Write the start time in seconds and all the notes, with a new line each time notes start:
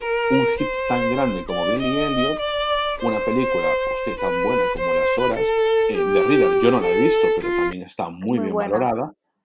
0.00 A#4
0.57 C5
1.49 D5
1.79 D#5
2.38 D5
2.99 C5
4.17 B4
4.77 C5
5.18 B4
5.35 A4
5.94 G4
6.80 A4
7.42 F4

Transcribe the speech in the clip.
un hit tan grande como Billy Elliot, una película, usted, tan buena como Las Horas. Eh, The Reader yo no la he visto, pero también está muy, bien valorada.